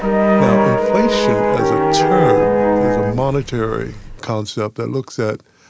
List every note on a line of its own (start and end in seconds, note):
0.00 0.78 G3
0.00 1.56 D#4
0.00 1.19 A#4
0.00 0.40 D#5
0.40 0.80 C#5
0.78 1.58 G#3
0.78 1.60 B4
1.19 1.58 G#4
1.56 2.39 D#3
1.56 1.95 C#4
1.56 2.37 G4
1.56 1.98 A#4
1.95 3.15 B3
1.95 3.18 G#4
2.37 3.19 G#2
2.37 3.17 D#4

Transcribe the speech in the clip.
Now, inflation as a term is a monetary concept that looks at